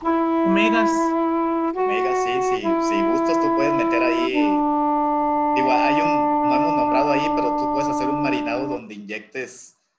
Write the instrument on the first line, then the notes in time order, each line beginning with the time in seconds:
saxophone
0.02 E4
1.72 F#4
2.59 E4
4.29 D4